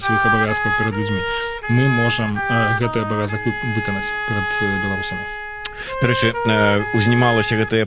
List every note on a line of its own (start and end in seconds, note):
0.01 0.47 G4
0.47 0.91 G#4
0.91 1.61 A#4
1.61 2.31 G#4
2.35 2.81 G4
2.81 3.28 D#4
3.28 5.86 G#4
5.87 6.33 C5
6.33 6.77 A#4
6.77 7.71 G#4